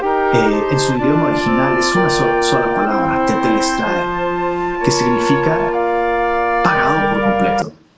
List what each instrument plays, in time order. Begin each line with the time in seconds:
0.00 bassoon D#4, clarinet G4, oboe A#4, flute G5
0.50 oboe C5, flute A5
0.98 bassoon D4, clarinet F4, oboe D5
1.45 bassoon C4
1.93 bassoon A#3, flute G5
2.86 bassoon C4, clarinet E4, oboe C5
3.84 bassoon F3, clarinet F4, flute A5
4.79 bassoon A#3, oboe C#5
5.72 oboe D5, flute F5
6.66 bassoon G#3, clarinet A#4, flute G5
6.96 bassoon G3
7.21 flute F5